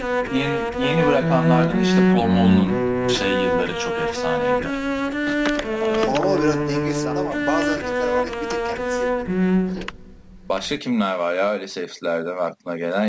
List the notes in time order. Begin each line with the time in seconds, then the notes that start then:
0.00 B3
0.26 A#3
0.73 B3
1.21 E3
1.72 F#3
2.19 F#2
2.67 B2
3.17 B3
3.67 A#3
4.14 B3
4.63 C#4
5.12 D4
5.63 A3
6.11 D3
7.31 D4
7.81 B3
8.27 A#3
8.76 B3
9.27 F#3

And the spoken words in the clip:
Yeni, yeni bırakanlardan işte Plomolu'nun şey yılları çok efsaneydi. Plomolu biraz dengesiz ama bazı hareketler vardı ki bir tek kendisi yapıyordu. Başka kimler var ya öyle safety'lerden aklına gelen?